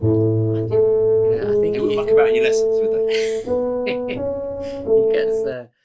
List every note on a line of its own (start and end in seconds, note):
0.01 0.70 A2
0.70 1.39 A3
1.40 2.05 G#3
2.05 3.43 A3
3.46 4.15 B3
4.15 4.84 C#4
4.86 5.52 A3